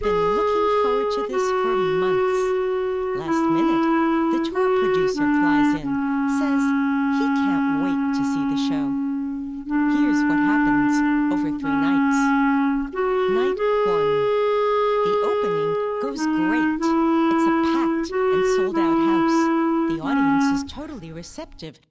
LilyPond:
\new Staff \with { instrumentName = "clarinet" } { \time 4/4 \tempo 4 = 93 gis'2 fis'2~ | fis'4 e'2 fis'4 | d'4 cis'2.~ | cis'2. d'4~ |
d'2 cis'2 | fis'4 gis'2.~ | gis'4 dis'4 e'2 | fis'4 e'2 cis'4 | }